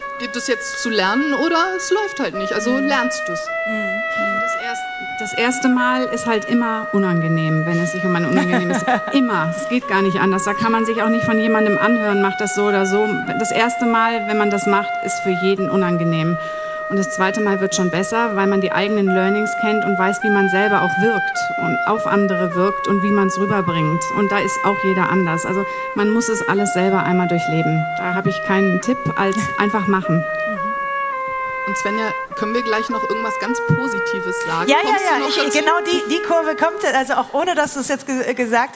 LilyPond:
\new Staff \with { instrumentName = "trumpet" } { \time 4/4 \tempo 4 = 52 cis''2 dis''4 e''4 | fis''4 dis''2.~ | dis''8 cis''4 dis''4 fis''4 f''8~ | f''4. dis''2~ dis''8~ |
dis''8 f''4 g''4 f''8 dis''8 cis''8~ | cis''8 c''2 ais'8 f''4~ | f''8 dis''8 cis''4 dis''8 cis''8 c''4 | cis''8 c''8 ais'4 gis'2 | }